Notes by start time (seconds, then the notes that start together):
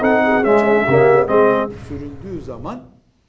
0.00 C4 D#4 A4 F#5
0.23 G#4
0.43 G#3 C#4 E5
0.86 C#3 A#3 G4
1.27 G#3 C4 G#4 D#5